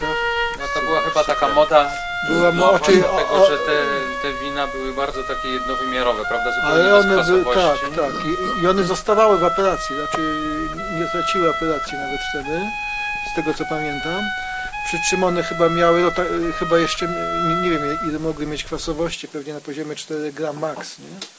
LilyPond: \new Staff \with { instrumentName = "oboe" } { \time 4/4 \tempo 4 = 106 ais'4 cis''4 dis''4 f''4~ | f''4 cis''2.~ | cis''4 dis''2 f''4~ | f''4 dis''8 cis''8 dis''2 |
e''4 dis''2 e''4~ | e''4 fis''4 gis''2 | fis''2 gis''4 e''4~ | e''4 dis''4 e''2 | }